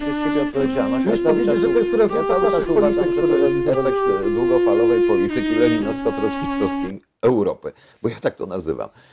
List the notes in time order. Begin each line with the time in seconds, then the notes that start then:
0.00 D4
0.54 C4
1.07 F4
2.09 G4
2.65 F4
3.73 G4
4.23 F4
5.29 D#4
5.81 C#4